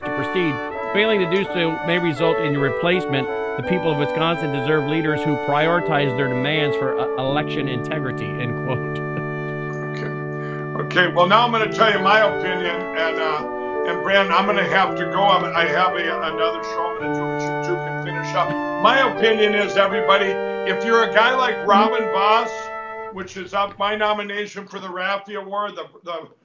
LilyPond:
<<
  \new Staff \with { instrumentName = "trumpet" } { \time 4/4 \tempo 4 = 83 d''4 e''4 fis''4 e''4 | fis''4 g''2 fis''4 | e''4. d''2~ d''8~ | d''1 |
e''8 fis''4 e''4 d''4.~ | d''8 e''4 d''4 cis''4 fis''8~ | fis''4 a''4. g''4 f''8 | g''2 e''2 | }
  \new Staff \with { instrumentName = "horn" } { \time 4/4 a'2~ a'8 d''8 cis''8 b'8 | a'4 b'4 a'2 | b'4 a'4 fis'2~ | fis'1 |
g'8 a'4. g'8 fis'4 b'8~ | b'8 cis''4 d''8 ais'8 a'4.~ | a'4. d''2~ d''8~ | d''1 | }
  \new Staff \with { instrumentName = "trombone" } { \time 4/4 fis'4 e'4 d'4 a'8 g'8 | fis'8 e'8 d'4 e'4 d'4~ | d'4 cis'4 a2~ | a1~ |
a8 d'4 cis'4 d'4 g'8~ | g'4. a'8 g'16 f'16 e'4 d'8~ | d'4 e'8 f'4 g'4 a'8 | ais'2 a'2 | }
  \new Staff \with { instrumentName = "tuba" } { \time 4/4 d'4 cis'4 d'4 a4 | d'8 cis'8 b4 cis'4 d'4 | g4 a4 d2~ | d1 |
e8 fis8 g8 a4 b8 a8 g8 | f8 e4 f8 g8 a4 d8~ | d4. d'4 ais4 a8 | g2 a2 | }
>>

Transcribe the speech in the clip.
to proceed. Failing to do so may result in your replacement. The people of Wisconsin deserve leaders who prioritize their demands for uh, election integrity. End quote. okay. Okay. Well, now I'm going to tell you my opinion, and uh, and Brannon, I'm going to have to go. I'm, i have a, another show I'm going to do, but you two can finish up. My opinion is, everybody, if you're a guy like Robin Vos which is up my nomination for the Raffe Award, the, the